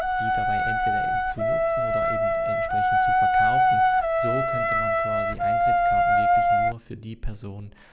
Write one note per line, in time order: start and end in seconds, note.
0.00 1.33 F#5
1.37 2.68 E5
2.68 4.01 F#5
4.01 5.34 E5
5.38 6.71 F5